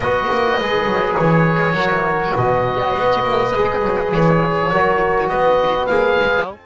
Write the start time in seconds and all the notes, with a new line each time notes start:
0.00 B3 F#4 B4 D#5
0.31 A#3
0.59 G#3 G#4
0.85 F#3
1.16 E3 C#5
1.72 F#3 F#4 A#4
2.32 B2 B4 D#5
2.95 B3
3.24 A#3
3.53 G#3 G#4
3.82 F#3
4.11 E3 C#5
4.70 F#3 F#4 A#4
5.28 B3 B4 D#5
5.86 A#3 G#4 F5
6.19 G#3